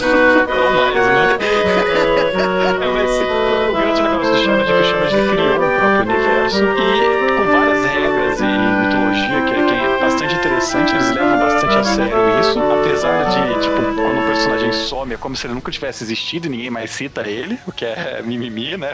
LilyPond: <<
  \new Staff \with { instrumentName = "clarinet" } { \time 4/4 \tempo 4 = 129 b'4 dis''4 fis''4 dis''4 | cis''2 dis''2 | e''4 c''4 d''2 | g''4 a''4 ais''2 |
a''2 g''2~ | g''2 a''4 g''4 | f''4 e''8 f''16 g''16 e''4 d''4~ | d''2 cis''2 | }
  \new Staff \with { instrumentName = "oboe" } { \time 4/4 fis'4 b'4 cis''4 b'4~ | b'4 ais'4 b'2~ | b'4 c''2 b'8 c''8 | d''4 c''4 ais'8 c''8 d''4~ |
d''4. c''8 b'2 | c''2. e''4~ | e''8 d''4 cis''16 b'16 cis''4 a'4 | gis'8 a'8 b'4 a'2 | }
  \new Staff \with { instrumentName = "clarinet" } { \time 4/4 dis'4 fis'2 gis'4~ | gis'4 fis'2. | e'2 a'4 g'4~ | g'4 fis'4 g'2~ |
g'4 fis'4 d'2 | e'8 f'8 g'8 e'8 f'4 e'4 | f'8 a'8 ais'8 e'8 a'8 g'8 fis'4 | b4 e'2. | }
  \new Staff \with { instrumentName = "bassoon" } { \time 4/4 b,4 b4 ais4 gis8 fis8 | e4 fis4 b,4 a4 | gis4 a8 g8 f4 g8 a8 | b8 g8 a4 g8 a8 ais8 c'8 |
d'4 d4 g2 | c'8 d'8 e'8 c'8 f'8 e'8 d'8 cis'8 | d'4 g4 a4 d4 | e8 fis8 gis4 a2 | }
>>